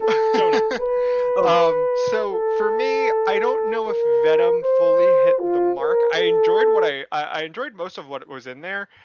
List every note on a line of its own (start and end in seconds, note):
0.00 0.76 A4
0.78 2.30 B4
2.30 3.84 A4
3.86 4.62 A#4
4.62 5.38 C5
5.38 5.77 F4
5.79 6.14 A#4
6.14 6.91 A4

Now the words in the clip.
Jonah. Um, so for me, I don't know if Venom fully hit the mark. I enjoyed what I, I I enjoyed most of what was in there,